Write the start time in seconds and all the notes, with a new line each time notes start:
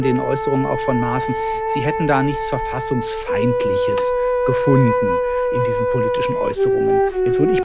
0.00 A4
3.26 B4
6.55 G4
7.10 F#4